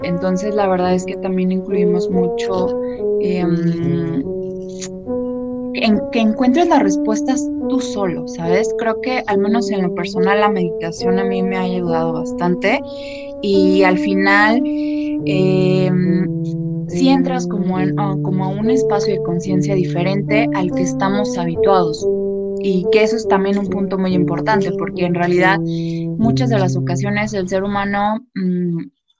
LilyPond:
\new Staff \with { instrumentName = "tuba" } { \time 4/4 \tempo 4 = 71 cis'4 fis4 gis8 ais8 b8 gis8 | e8 cis8 fis4 b4 cis'4 | d'4 b4 a4 g4 | a4 ais4 b4 cis'4 |
d'2 d4 e4 | f4 d4 a4 d4 | d'8 c'8 b8 a8 g4 a8 g8 | fis8 d8 g8 fis8 e4 c4 | }